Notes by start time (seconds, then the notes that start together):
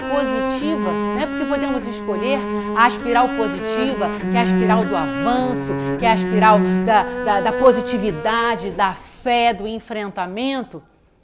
0.00 C4
0.61 G#3
1.22 C#4
1.81 G#3
2.99 C#4
3.58 A3
3.89 G#3
4.22 F#3
4.83 C#4
5.39 C#3
5.99 F#3
6.88 B3
8.10 A#3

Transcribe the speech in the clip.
positiva, né? porque podemos escolher a aspiral positiva, que é a espiral do avanço, que é a espiral da, da, da positividade, da fé, do enfrentamento.